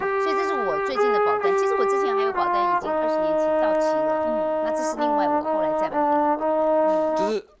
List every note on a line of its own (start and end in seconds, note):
0.00 0.94 G4
0.94 1.40 G#4
1.40 2.34 G4
2.35 2.82 F4
2.84 4.96 D#4
4.96 5.43 D4
5.43 5.91 D#4
5.91 6.38 D4
6.38 7.32 D#4